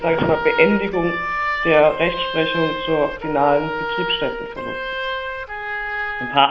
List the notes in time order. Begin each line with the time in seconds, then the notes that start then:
0.00 A#4
0.92 D5
1.83 C5
3.20 A#4
4.55 C5
5.48 G#4